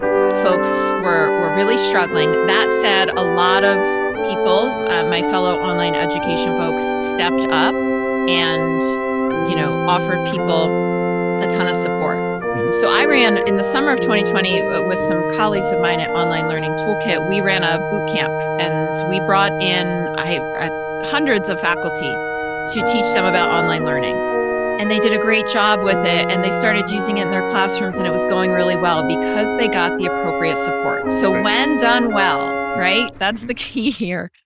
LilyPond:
<<
  \new Staff \with { instrumentName = "trumpet" } { \time 4/4 \tempo 4 = 58 g'8 a'8 b'4 c''4 d''4 | g''4 fis''4 g''4 e''4~ | e''4 g''4 f''2 | d''4 dis''2 f''4 |
g''1~ | g''4 fis''4 f''4 dis''4~ | dis''4 f''4 fis''4 dis''4 | fis''4 f''4 dis''4 f''4 | }
  \new Staff \with { instrumentName = "horn" } { \time 4/4 d'4 g'4 fis'4 g'4 | a'2 g'2~ | g'2 a'2 | f'4 g'8 gis'8 ais'2~ |
ais'1~ | ais'2~ ais'8 gis'8 fis'4 | b'2 ais'4 fis'4 | gis'1 | }
  \new Staff \with { instrumentName = "trombone" } { \time 4/4 b8 c'8 d'4 c'4 b8 d'8 | a4 d'2 c'4~ | c'1 | ais2 dis'4. d'8 |
dis'1~ | dis'2 d'4 dis'4 | gis'2 cis'4 dis'4~ | dis'4 cis'4 dis'4 cis'4 | }
  \new Staff \with { instrumentName = "tuba" } { \time 4/4 g2 a4 b4 | cis'4 d'4 b4 c'4~ | c'4 e4 f2 | ais8 gis8 g8 f8 g8 dis8 ais4 |
dis1~ | dis2 ais4 b8 ais8 | gis4 f4 fis4 b4 | c'4 cis'4 c'4 cis'4 | }
>>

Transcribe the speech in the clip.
folks were were really struggling. That said a lot of people uh, my fellow online education folks stepped up and you know offered people a ton of support Mhm. so I ran in the summer of 2020 uh, with some colleagues of mine at Online Learning Toolkit. We ran a boot camp and we brought in I uh, hundreds of faculty to teach them about online learning. And they did a great job with it and they started using it in their classrooms and it was going really well because they got the appropriate support. So Right. when done well, Mhm. right? That's Mhm. the key here.